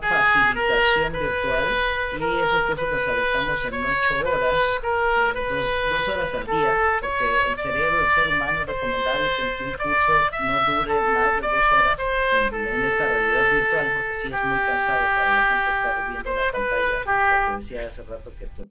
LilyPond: \new Staff \with { instrumentName = "oboe" } { \time 4/4 \tempo 4 = 109 gis'4 ais'4 b'2 | ais'4 b'4.~ b'16 cis''4 b'16~ | b'8. ais'4 b'2 a'16~ | a'8. cis''4 d''2 c''16~ |
c''4.~ c''16 d''4 e''4 a'16~ | a'8. d''4 c''4 a'4~ a'16~ | a'2 g'2~ | g'4. c''8 b'4 g'4 | }